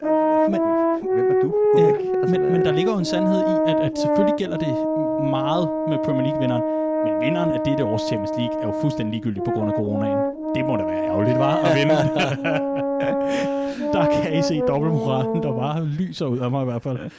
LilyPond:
\new Staff \with { instrumentName = "horn" } { \time 4/4 \tempo 4 = 122 dis'4 e'4 fis'4 gis'4 | fis'2 dis'2 | d'4 dis'2.~ | dis'1~ |
dis'2. f'8 dis'8 | cis'4 dis'2.~ | dis'4 cis'2. | d'4 cis'8 b8 a2 | }